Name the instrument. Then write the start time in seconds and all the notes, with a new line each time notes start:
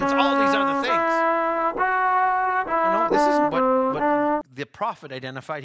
trombone
0.00 C#4
0.87 E4
1.78 F#4
2.67 E4
3.12 D4
3.51 C4
3.99 D4